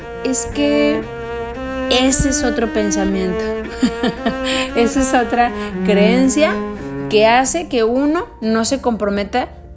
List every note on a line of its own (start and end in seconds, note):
0.00 0.52 A#3
0.53 1.03 A3
1.03 1.55 A#3
1.55 2.07 C4
2.09 2.61 D4
2.61 3.12 D#4
3.12 3.64 A3
3.67 4.17 A#3
4.17 4.69 C4
4.69 4.94 C#4
4.94 5.18 C4
5.18 5.44 A#3
5.47 5.71 G#3
5.71 6.23 F#3
6.25 6.77 G#3
6.79 7.31 C#3